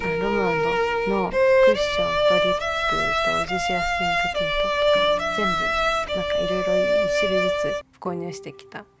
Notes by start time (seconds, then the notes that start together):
0.00 A#4
1.32 C5
1.74 D5
2.59 E5
3.48 F5
4.34 D5
5.19 E5
6.08 D5